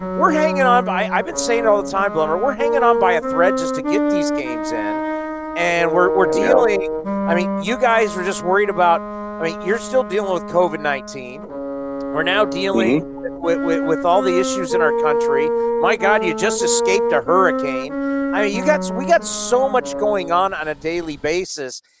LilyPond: \new Staff \with { instrumentName = "bassoon" } { \time 4/4 \tempo 4 = 94 fis2 cis4 gis4 | ais4 c'4 d'4 dis'4~ | dis'4 dis2 g4 | gis1~ |
gis2 cis2~ | cis4 cis'4 c'4 ais4~ | ais4 a4 ais4 c'4 | cis'4 fis4 gis4 cis4 | }